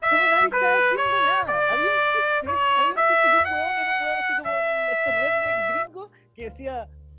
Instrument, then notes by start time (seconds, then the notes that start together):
trumpet
0.02 E5
0.52 B4
0.96 C#5
1.47 D5
2.46 C#5
2.96 E5
3.44 F#5
4.44 E5